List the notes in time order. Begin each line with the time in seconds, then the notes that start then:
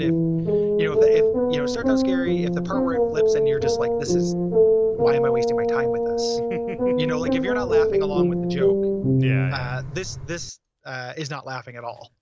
0.00 E3
0.45 G#3
0.93 A3
1.33 B3
1.83 C4
2.25 F3
2.72 C4
2.93 A#3
3.14 A3
3.61 A#3
4.08 F3
4.51 A3
4.98 A#3
6.79 B3
7.25 C4
7.45 B3
7.68 A3
7.90 G3
8.14 F3
8.59 G3
9.02 C3